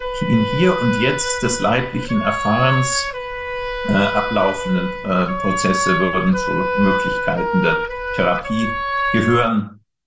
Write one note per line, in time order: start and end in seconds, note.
0.00 2.08 B4
2.08 3.13 C#5
3.13 5.24 B4
5.27 6.32 C#5
6.32 7.36 B4
7.36 7.89 A#4
7.89 8.41 B4
8.43 9.47 C#5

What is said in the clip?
im Hier und Jetzt des leiblichen Erfahrens äh, ablaufenden äh, Prozesse würden zu Möglichkeiten der Therapie gehören,